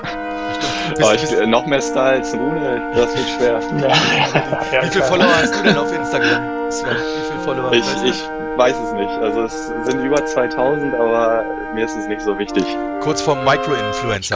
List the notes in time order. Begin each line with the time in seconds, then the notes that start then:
0.00 G#3 D#4 B4 F5
0.90 D#3 A#4 F#5
1.76 A#3 D4 F5
4.31 D#4 G5
5.17 A#3 D4 F5
6.89 D#3 D#4 G5
7.34 F3
7.77 G3
8.16 D#3
8.61 A#3 F5
9.04 D4
9.46 D#3 D#4 G5
11.62 D#4
12.45 D4 F4 F5
12.91 G4
13.32 C4 G#4 C5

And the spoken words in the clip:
Bestimmt. Bist, oh, ich, bist, noch mehr als Rune, das wird schwer. Ja, ja, wie viele Follower hast du denn auf Instagram, Sven? Wie viele Follower? Ich, weißt du? ich weiß es nicht. Also es sind über 2000, aber mir ist es nicht so wichtig. Kurz vorm Micro-Influencer.